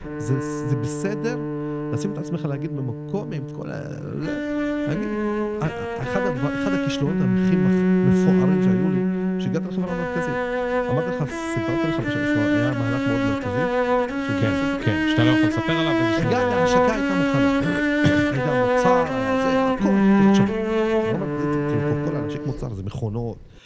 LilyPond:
\new Staff \with { instrumentName = "cello" } { \time 4/4 \tempo 4 = 85 d1~ | d2 d'4 gis4 | ais8 b8 cis'4 fis2~ | fis2 b2 |
e'4 d'4 cis'4 b4 | cis'4 dis'4 e'4 b4 | cis'4 d'4 b4 c'4 | g4 a4 d2 | }